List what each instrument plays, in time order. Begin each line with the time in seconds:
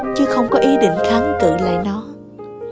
0.00 tuba C4, trombone G4, horn C5, flute D#5
0.25 trombone G#4
0.48 tuba G3, trombone A#4, horn D#5, flute G5
0.95 tuba G#3, trombone C5, flute F5
1.37 tuba A#3, trombone A#4, horn D5
1.61 trombone G#4, horn C5